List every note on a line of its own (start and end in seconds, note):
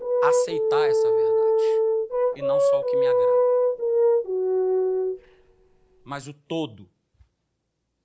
0.00 0.47 B4
0.48 2.10 A4
2.10 2.33 B4
2.39 2.82 C#5
2.82 3.76 B4
3.79 4.24 A#4
4.24 5.18 F#4